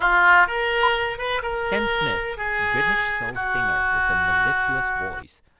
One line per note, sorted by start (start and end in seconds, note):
0.00 0.47 F4
0.47 1.18 A#4
1.18 1.41 B4
1.42 2.37 A#4
2.37 3.32 G#4
3.34 5.23 F#4